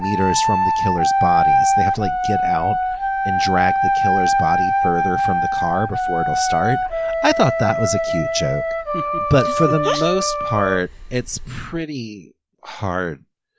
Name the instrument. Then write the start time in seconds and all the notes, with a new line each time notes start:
flute
0.00 A5
0.97 G5
1.98 F#5
2.96 G5
5.90 F#5
6.89 E5
8.85 D5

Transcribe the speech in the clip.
meters from the killer's body. So they have to like get out." And drag the killer's body further from the car before it'll start. I thought that was a cute joke but for the most part, it's pretty hard